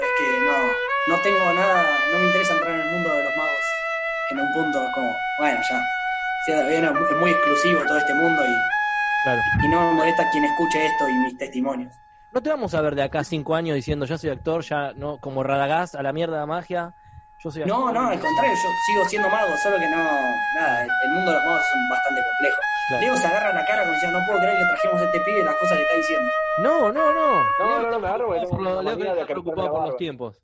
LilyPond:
\new Staff \with { instrumentName = "trumpet" } { \time 4/4 \tempo 4 = 69 b'4 cis''4 d''4 e''4~ | e''4 fis''2. | d''4 fis''4 gis''4 a''4~ | a''4 gis''2.~ |
gis''1~ | gis''4 ais''4 gis''2 | fis''2 gis''4 fis''4 | f''8 dis''2~ dis''8 cis''4 | }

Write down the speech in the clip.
es que no, no tengo nada, no me interesa entrar en el mundo de los magos en un punto como, bueno, ya, es muy exclusivo todo este mundo y, Claro. y no me molesta quien escuche esto y mis testimonios. No te vamos a ver de acá cinco años diciendo ya soy actor, ya no, como Radagast, a la mierda de magia. Yo soy No, actor. no, al contrario, yo sigo siendo mago, solo que no, nada, el, el mundo de los magos es un bastante complejo. Claro. Leo se agarra la cara como diciendo, no puedo creer que trajimos a este pibe y las cosas que está diciendo. No, no, no. No, no, no, me agarro lo- una Leo que está preocupado por los tiempos.